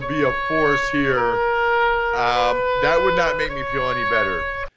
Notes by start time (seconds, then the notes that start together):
0.00 C#5
1.16 A#4
2.34 B4
3.48 C#5